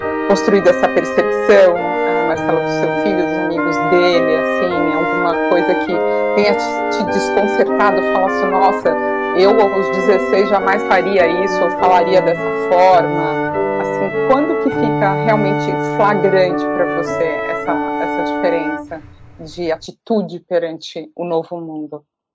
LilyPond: <<
  \new Staff \with { instrumentName = "trumpet" } { \time 4/4 \tempo 4 = 102 dis''2. f''4 | g''2 f''4 dis''4 | f''4 g''4 f''2 | g''4 dis''4 d''8 c''8 d''4 |
e''2 fis''4 d''4 | e''2 fis''4 e''4~ | e''4 fis''2. | d''4 e''4 fis''2 | }
  \new Staff \with { instrumentName = "horn" } { \time 4/4 ais'4 c''2 ais'4~ | ais'2. c''4 | ais'2 c''4 ais'8 gis'8 | g'2 gis'4 g'4~ |
g'2 fis'2 | b'4 a'2 b'4 | a'1~ | a'1 | }
  \new Staff \with { instrumentName = "trombone" } { \time 4/4 g'2 gis'4 d'4 | dis'2 f'4 g'4 | f'4 dis'8 d'8 dis'4 d'4~ | d'4 dis'4 f'8 dis'8 d'4 |
c'2 cis'4 d'4~ | d'4 cis'4 d'2 | cis'4 d'2. | fis'4 e'4 d'2 | }
  \new Staff \with { instrumentName = "tuba" } { \time 4/4 dis'4 c'4 gis4 ais4 | dis4 dis'4 d'4 c'4 | d'4 dis'4 gis4 ais4 | b4 c'2 b4 |
c'4 b4 ais4 b8 fis8 | g8 e8 a4 d4 g4 | a4 d2. | d'4 cis'4 d'2 | }
>>